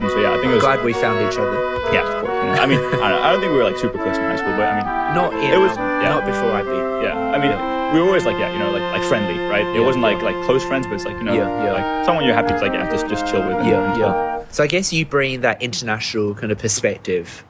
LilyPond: <<
  \new Staff \with { instrumentName = "flute" } { \time 4/4 \tempo 4 = 133 dis''4 e''4 fis''8 e''8 dis''4 | e''4 fis''4 dis''2~ | dis''8. e''4 fis''4 g''4 a''16~ | a''8. g''2 e''4 f''16~ |
f''8. g''4 a''2~ a''16~ | a''1~ | a''4 f''4 g''4 f''4 | dis''4 f''2 g''4 | }
  \new Staff \with { instrumentName = "oboe" } { \time 4/4 b'2 cis''4 b'4~ | b'4 cis''4 b'2~ | b'8. a'2 g'4 c''16~ | c''8. d''4 b'4 c''4~ c''16~ |
c''1~ | c''1~ | c''4 ais'2~ ais'8 gis'8 | g'4 c''4 ais'2 | }
  \new Staff \with { instrumentName = "clarinet" } { \time 4/4 fis'4 gis'4 fis'2 | gis'4 fis'2.~ | fis'8. e'4 b2 e'16~ | e'8. d'4 g'2 c'16~ |
c'16 d'8 e'4 f'2~ f'16~ | f'1~ | f'2 dis'4 d'4 | dis'2 d'4 ais4 | }
  \new Staff \with { instrumentName = "bassoon" } { \time 4/4 b4 ais8 gis8 ais4 b4 | ais8 gis8 ais4 b2~ | b8. cis'4 dis'4 e'4 a16~ | a8. b4 g4 c'4 a16~ |
a8. c'4 f2~ f16~ | f1~ | f4 d'4 dis'4 ais4 | c'8 ais8 gis4 ais4 dis4 | }
>>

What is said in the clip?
And so, yeah, I think it I'm was, glad we found each other. yeah, of course. You know, I mean, I don't know. I don't think we were like super close in high school, but I mean, Not in, it was, um, yeah, not before IB. yeah. I mean, Yeah. we were always like, yeah, you know, like, like friendly, right? It Yeah, wasn't like, like close friends, but it's like, you know, Yeah, yeah. like someone you're happy to like, yeah, just, just chill with and, Yeah, and yeah. So I guess you bring that international kind of perspective.